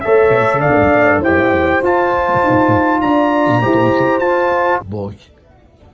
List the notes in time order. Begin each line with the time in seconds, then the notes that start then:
0.00 A3 A4 C#5 E5
0.60 D5 F5
0.66 D4
1.20 E4 G4 C5 G5
1.82 F4 A5
2.43 D#4
3.00 D4 D5 A#5
3.61 E4 G4 C5
4.19 F4 A5